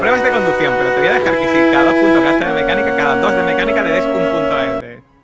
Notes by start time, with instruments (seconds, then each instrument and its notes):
0.00 double bass D#4, cello F#4, horn B4, clarinet F#5
1.22 cello E4, double bass E4, clarinet G#5
2.41 double bass A#3, cello C#4, horn C#5, clarinet F#5
3.65 clarinet E5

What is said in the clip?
prueba es de conducción, pero te voy a dejar que si cada dos puntos gastas de mecánica, cada dos de mecánica le des un punto a él de,